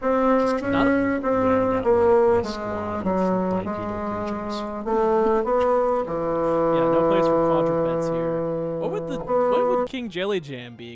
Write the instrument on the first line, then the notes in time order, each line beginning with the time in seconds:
bassoon
0.01 C4
0.60 C#4
1.22 C4
1.83 A#3
2.42 G#3
3.03 F#3
3.64 G#3
4.85 A3
5.44 B3
6.06 E3
9.26 B3